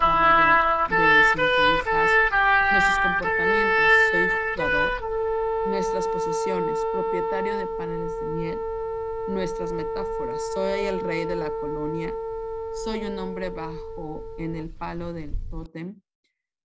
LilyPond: \new Staff \with { instrumentName = "oboe" } { \time 4/4 \tempo 4 = 131 e'2 a'4 b'4 | a'4 g'2 a'4~ | a'2 b'4 a'4~ | a'1~ |
a'1~ | a'1~ | a'1~ | a'1 | }